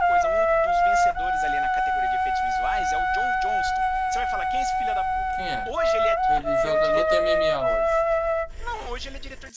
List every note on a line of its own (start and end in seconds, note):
0.00 0.22 F5
0.22 0.66 E5
0.66 1.12 F5
1.14 5.72 F#5
5.72 6.16 E5
6.16 6.39 F#5
6.43 6.65 E5
6.65 7.57 D#5
7.58 8.49 E5